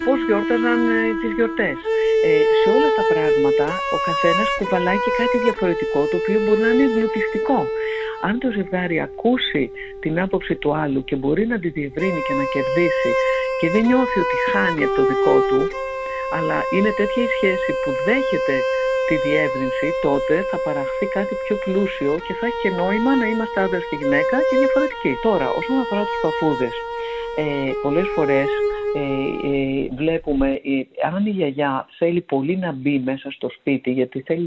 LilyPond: \new Staff \with { instrumentName = "violin" } { \time 4/4 \tempo 4 = 65 e'2 a'2 | cis''4 b'4 a'2~ | a'4 g'2.~ | g'4 c''2 b'4 |
g'4 c''2.~ | c''1 | ais'2 c''4 ais'4~ | ais'2 gis'2 | }